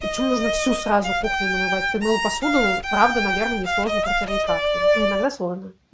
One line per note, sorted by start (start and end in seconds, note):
0.01 1.02 D#5
1.03 1.23 F5
1.23 2.00 G5
2.00 2.41 A#5
2.41 2.82 F5
2.82 3.64 G5
3.65 3.85 F5
3.87 4.05 D#5
4.05 4.26 F5
4.27 4.46 D#5
4.46 5.25 D5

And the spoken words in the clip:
И почему нужно всю сразу кухню намывать? Ты мыл посуду, правда, наверное, несложно протереть раковину. А иногда сложно.